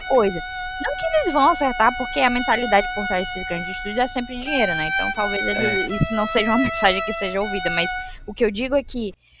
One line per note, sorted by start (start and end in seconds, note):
0.00 4.44 F#5
4.45 5.14 G5
5.14 5.88 F#5
5.89 7.37 E5
7.40 8.14 F#5